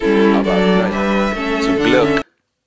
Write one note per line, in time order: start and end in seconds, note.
0.00 0.45 G3
0.00 0.44 C#4
0.00 0.44 E4
0.00 0.41 A4
0.43 0.86 F#3
0.43 1.33 D4
0.43 0.88 A4
0.43 0.88 D5
0.86 1.31 G3
0.86 1.34 B4
0.86 1.79 E5
1.33 1.76 A3
1.33 1.77 C#4
1.33 2.22 A4
1.76 2.20 D3
1.76 1.99 D4
1.76 2.01 F#5
1.99 2.21 C#4
1.99 2.22 E5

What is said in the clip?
Aber naja, zum Glück,